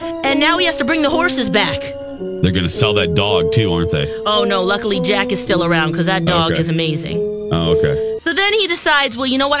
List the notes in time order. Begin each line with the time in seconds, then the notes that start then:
0.00 E4
0.29 D#4
0.54 C#4
1.10 C4
1.63 C#4
2.18 F#3
2.74 G#3
3.27 A3
4.33 A#3
4.92 B3
5.47 E3
7.08 G#3
7.64 A3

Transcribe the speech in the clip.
And now he has to bring the horses back. They're going to sell that dog too, aren't they? Oh, no. Luckily, Jack is still around because that dog Okay. is amazing. Oh, okay. So then he decides, well, you know what?